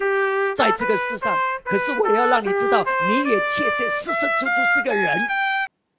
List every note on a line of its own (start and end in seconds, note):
0.00 0.58 G4
0.58 0.78 A4
0.79 1.20 B4
1.21 1.62 C5
1.65 2.03 B4
2.03 2.44 A4
2.45 2.85 G4
2.85 3.24 C5
3.24 4.05 D5
4.07 4.44 E5
4.44 4.85 F5
4.89 5.29 G#5
5.29 5.67 G5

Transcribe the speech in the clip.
在这个世上。可是我也要让你知道，你也切切实实、足足是个人，